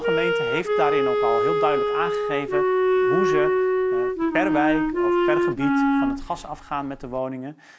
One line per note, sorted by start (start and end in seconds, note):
0.00 0.62 A#4
0.64 2.48 G#4
2.48 4.16 F#4
4.16 4.30 E4
4.30 4.92 D#4
4.92 5.54 F4
5.55 6.17 C#4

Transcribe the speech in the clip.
gemeenten heeft daarin ook al heel duidelijk aangegeven hoe ze uh, per wijk of per gebied van het gas afgaan met de woningen